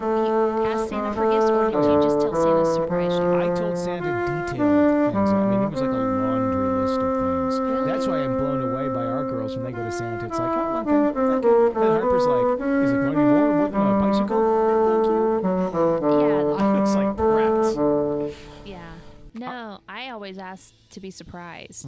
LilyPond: \new Staff \with { instrumentName = "bassoon" } { \time 4/4 \tempo 4 = 105 a4. gis8 a4 d4 | e4 f2 f'4 | d'4 g4 c'2~ | c'1~ |
c'4 f'4 e'4 d'8 c'8 | ais8 a8 b4 cis'4 d'4 | g4 a2 fis8 e8 | d4 g4 a4 d4 | }